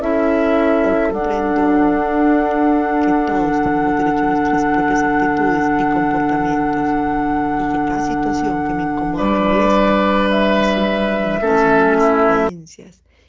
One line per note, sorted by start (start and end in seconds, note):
0.00 1.11 C#4
0.00 1.12 E4
0.00 9.17 A4
0.00 1.12 E5
1.12 3.34 D4
1.12 11.40 D4
1.12 9.17 F#5
3.34 9.17 D3
9.17 11.40 G3
9.17 11.39 B4
9.17 10.28 D5
10.30 12.49 E5
11.40 12.49 A3
11.40 12.49 C#4
11.40 11.97 A4
11.98 12.49 E4